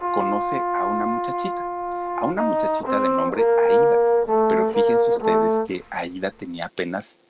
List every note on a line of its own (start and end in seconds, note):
0.00 2.36 F4
2.36 2.83 D#4
2.86 3.33 C4
3.33 4.26 A#3
4.26 4.72 A3
4.72 5.19 A#3
5.20 5.67 A3